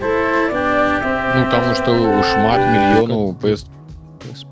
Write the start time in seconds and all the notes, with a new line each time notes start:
0.00 A3 E4 A4 C5
0.47 B3 D4 D5
0.53 G4
1.00 C4 E5
1.52 B3
2.00 A3 A4 F#5
2.50 G3 D4 B4 G5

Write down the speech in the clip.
ну таму что шмат мільёнаў PS...